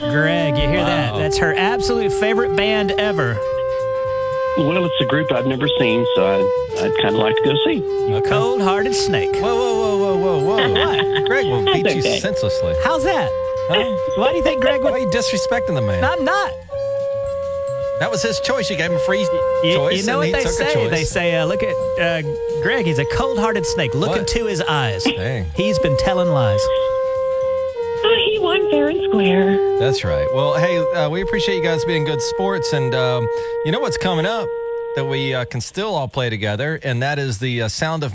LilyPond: \new Staff \with { instrumentName = "horn" } { \time 4/4 \tempo 4 = 54 d'4 g'2 c''4~ | c''4 b'4 a'4 g'4~ | g'2. c''4~ | c''2. cis''4~ |
cis''4 c''4 ais'4 c''4 | ais'2. c''4~ | c''4 ais'8 gis'8 g'4 c''4 | ais'1 | }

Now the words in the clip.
Greg, you hear that? That's her absolute favorite band ever. Well, it's a group I've never seen, so I, I'd kind of like to go see. A cold hearted snake. Whoa, whoa, whoa, whoa, whoa, whoa! What? Greg will beat you senselessly. How's that? Huh? Why do you think Greg Why are you disrespecting the man? I'm not. That was his choice. You gave him a free You, choice. you know and what he they say? They say, uh, look at uh, Greg. He's a cold-hearted snake. Look What? into his eyes. Dang. He's been telling lies. Oh, he won fair and square. That's right. Well, hey, uh, we appreciate you guys being good sports, and um, you know what's coming up that we uh, can still all play together, and that is the uh, Sound of